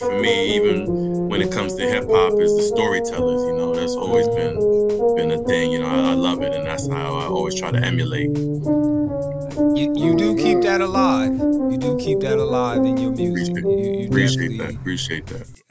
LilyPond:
\new Staff \with { instrumentName = "tuba" } { \time 4/4 \tempo 4 = 132 b8 ais8 gis8 fis8 f4 fis4 | b8 a8 gis4 ais4 b4~ | b4 ais4 gis4 ais4 | b4 c'4 cis'4 cis4 |
fis4 b,4 d4 d'4 | cis'4 d'4 e'4 f'4 | c'4 d'8 c'8 b8 g8 a8 b8 | c'4 f4 g4 c4 | }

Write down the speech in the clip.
for me. Even when it comes to hip hop, is the storytellers. You know, that's always Mhm. been been a thing. You know, I, I love it, and that's how I always try to emulate. You you do mm-hmm. keep that alive. You do keep that alive in your music. Appreciate- You you Appreciate that. definitely. Appreciate that.